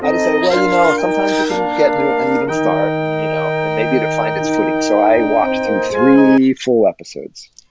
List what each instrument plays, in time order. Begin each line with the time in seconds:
0.00 tuba C4, trombone D#4, horn A4, trumpet D#5
0.48 tuba D4, trombone F4, horn A#4, trumpet F5
0.97 trombone D#4, tuba D#4, trumpet G5
1.48 tuba A#3, trombone D4, trumpet F5
2.47 tuba D#3, trombone D#4, trumpet G5
4.40 tuba D#4
5.17 tuba D4
5.41 tuba C4, horn C5
5.64 tuba A#3
5.90 tuba G#3, trombone F4, trumpet G#5
6.16 trombone D#4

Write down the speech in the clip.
I decided. Well, you know, sometimes it can get to an uneven start, and you know, and maybe to find its footing. So I watched through three full episodes